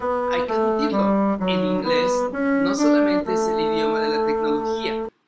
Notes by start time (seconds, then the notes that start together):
0.00 B3
0.47 A3
0.91 G3
1.39 F#3
1.83 B3
2.32 C#4
2.77 D4
3.25 A3